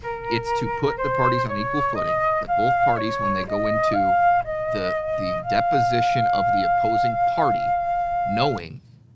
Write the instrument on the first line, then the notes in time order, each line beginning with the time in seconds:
flute
0.02 A#4
0.97 C5
1.48 C#5
1.94 D#5
2.47 F5
2.96 C#5
3.48 D#5
3.93 F5
4.44 D#5
5.42 F5